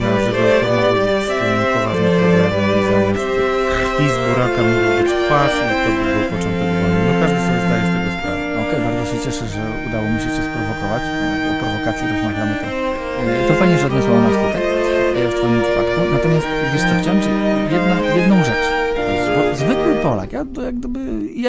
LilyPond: <<
  \new Staff \with { instrumentName = "violin" } { \time 4/4 \tempo 4 = 95 d''2 e''4 d''4~ | d''4 e''2 f''4 | g''4. f''2~ f''8~ | f''2. g''4~ |
g''1~ | g''4 f''4 dis''2 | d''2 g''4 dis''4 | f''8 g''16 gis''16 g''4 f''4 dis''4 | }
  \new Staff \with { instrumentName = "violin" } { \time 4/4 b'8 c''8 d''4. c''4. | b'4 c''2. | d''4 c''4 a'2~ | a'4 ais'2.~ |
ais'1 | c''2 ais'4 c''4 | ais'1 | c''4 ais'4. gis'8 g'4 | }
  \new Staff \with { instrumentName = "viola" } { \time 4/4 g'2. a'4 | g'2. f'4~ | f'8 dis'16 d'16 e'4 c'2~ | c'4 d'2 dis'4~ |
dis'1~ | dis'4 f'4 g'4 f'4~ | f'2 dis'2~ | dis'2 d'4 ais4 | }
  \new Staff \with { instrumentName = "cello" } { \time 4/4 g8 a8 b8 g8 c'4 f4 | g4 c'4. ais8 a4 | ais4 c'4 f2~ | f4 ais2 dis4~ |
dis2. dis'8 d'8 | c'8 ais8 gis4 g4 a4 | ais4 ais,4 dis8 f8 g4 | gis4 ais4 ais,4 dis4 | }
>>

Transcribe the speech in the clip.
na żywioł, to mogłyby być z tym poważne problemy i zamiast krwi z buraka mógłby być kwas i to by był początek wojny. No każdy sobie zdaje z tego sprawę. Okej, okay, bardzo się cieszę, że udało mi się cię sprowokować. O prowokacji rozmawiamy, to, e, to fajnie, że odniosła ona skutek e, w twoim wypadku. Natomiast wiesz co, chciałem cię jedna, jedną rzecz powiedzieć, bo zwykły Polak, ja jak gdyby